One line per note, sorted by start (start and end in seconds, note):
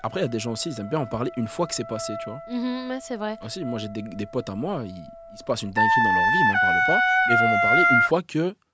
0.00 5.72 E5
5.76 6.53 A5
6.53 7.29 F#5
7.29 8.08 F5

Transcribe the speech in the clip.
Après, il y a des gens aussi, ils aiment bien en parler une fois que c'est passé, tu vois. Ouais, c'est vrai. Aussi, moi, j'ai des, des potes à moi, ils, il se passe une dinguerie dans leur vie, ils m'en parlent pas, mais ils vont m'en parler une fois que,